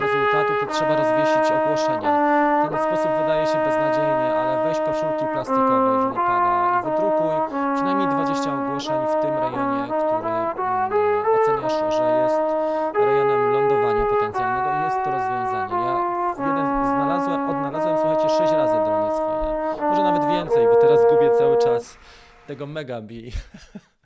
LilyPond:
\new Staff \with { instrumentName = "trombone" } { \time 4/4 \tempo 4 = 88 gis'4 dis'2 d'4 | dis'1 | c'4 f'4 dis'4 cis'4~ | cis'4 dis'4 cis'8 dis'8 e'8 fis'8 |
gis'8 a'8 dis'2 gis'4~ | gis'4 fis'2 f'4 | cis'2 dis'2~ | dis'4 d'4 ais2 | }